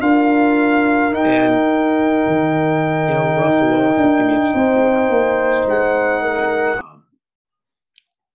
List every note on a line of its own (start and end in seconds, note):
0.00 1.12 D4
0.00 1.12 F4
0.00 4.55 A#4
0.00 1.13 F5
1.12 6.78 D#4
1.12 2.26 D#4
1.12 5.67 G5
2.26 3.39 D#3
3.39 3.96 D#4
3.96 4.53 D4
4.54 5.09 C4
4.54 6.21 C5
5.09 5.66 A#3
5.66 6.79 G#3
5.66 6.81 F#5
6.21 6.78 A#4